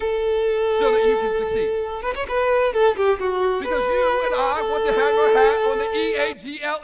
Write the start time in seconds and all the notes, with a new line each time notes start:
0.00 A4
2.02 B4
2.15 C#5
2.28 B4
2.73 A4
2.96 G4
3.19 F#4
3.63 B4
4.54 A4